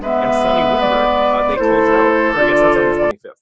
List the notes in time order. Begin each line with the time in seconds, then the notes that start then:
0.00 G#3 B3 B4 E5
0.80 D5
1.56 A3 E4 A4 C5
2.34 D3 F4 D5
2.74 C5
2.97 D5